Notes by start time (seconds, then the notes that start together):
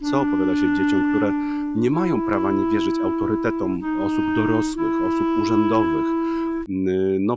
0.00 D4
1.89 E4
3.79 D#4
4.74 E4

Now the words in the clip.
co opowiada się dzieciom, które nie mają prawa nie wierzyć autorytetom osób dorosłych, osób urzędowych, no